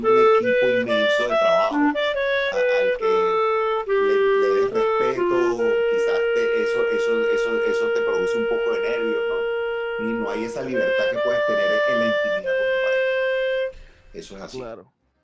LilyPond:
\new Staff \with { instrumentName = "clarinet" } { \time 4/4 \tempo 4 = 140 a'4 b'4 d''4 e''4 | d'8 d''8 cis''4 b'4 a'4~ | a'4 g'2 a'4 | f'4 ais'2.~ |
ais'1~ | ais'1~ | ais'4 c''4 d''2~ | d''4 c''2. | }